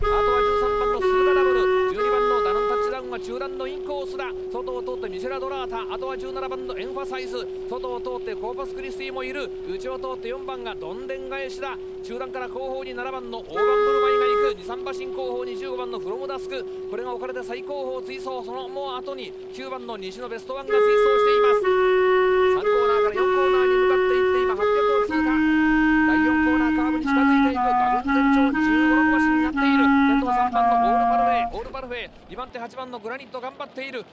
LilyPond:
\new Staff \with { instrumentName = "clarinet" } { \time 4/4 \tempo 4 = 61 gis'4 fis'4 gis'4 fis'4~ | fis'1~ | fis'1~ | fis'4.~ fis'16 gis'4 fis'4~ fis'16~ |
fis'1~ | fis'4 gis'4 fis'4 gis'8 fis'8~ | fis'4 gis'8 dis'2 cis'8 | b8 cis'8 dis'4 cis'8. b16 ais4 | }